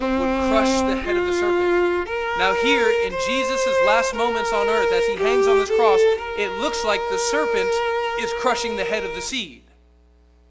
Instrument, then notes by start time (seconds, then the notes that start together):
violin
0.00 C4
1.04 F4
2.05 A#4
3.10 C5
4.13 A#4
5.17 G4
5.68 A4
6.17 A#4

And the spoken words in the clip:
would crush the head of the serpent. Now, here in Jesus' last moments on earth, as he hangs on this cross, it looks like the serpent is crushing the head of the seed.